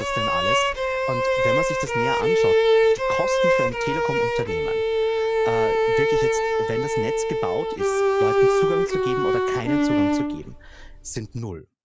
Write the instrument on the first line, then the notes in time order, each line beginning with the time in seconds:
violin
0.00 C#5
0.75 C5
1.86 A#4
2.23 A4
2.97 C5
3.71 A#4
4.46 A4
7.77 G4
8.89 F#4
9.64 D4